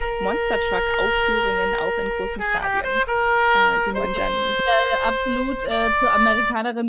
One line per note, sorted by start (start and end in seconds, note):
0.00 2.38 A#4
2.39 2.61 G#4
2.61 2.82 G4
2.83 3.05 C5
3.07 3.94 A#4
3.94 5.69 C5
5.70 6.54 D5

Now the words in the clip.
Monster Truck Aufführungen auch in großen Stadien, äh, die man dann äh, absolut äh, zur Amerikanerin